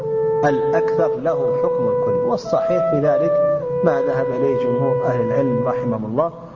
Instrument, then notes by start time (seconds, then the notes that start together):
horn
0.00 A4
1.22 B4
2.44 E5
3.02 D5
3.60 B4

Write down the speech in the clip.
الأكثر له حكم الكل. والصحيح في ذلك ما ذهب إليه جمهور أهل العلم رحمهم الله